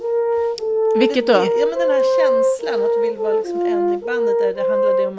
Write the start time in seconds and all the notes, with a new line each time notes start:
0.00 A#4
0.58 A4
1.17 A#4
1.73 C5
2.59 A#4
3.16 A4
3.44 F4
4.02 A#4
4.54 C5